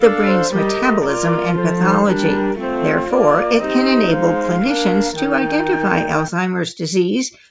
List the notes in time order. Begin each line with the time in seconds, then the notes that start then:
0.00 D4 A4 D5 F5
0.26 C5
0.50 G3 G4 A#4 D#5
0.76 A3
1.01 A#3 F4 D5
1.53 F3 A4 C5
1.77 D#4
2.05 G3 D4 G4 A#4
2.55 A3 C4 F4
2.61 C5
3.08 A#3 D5
3.56 C4 D#4 G4 D#5
4.09 G#3 C5 F5
4.61 A#3 D4 A#4
5.13 D#3 D#4 G5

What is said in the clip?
the brain's metabolism and pathology. Therefore, it can enable clinicians to identify Alzheimer's disease